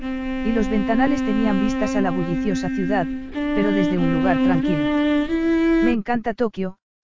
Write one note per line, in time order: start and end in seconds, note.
0.00 3.30 C4
3.34 3.97 D4
3.97 4.62 C4
4.62 5.28 D4
5.28 5.94 E4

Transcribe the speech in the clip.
Y los ventanales tenían vistas a la bulliciosa ciudad, pero desde un lugar tranquilo. Me encanta Tokio,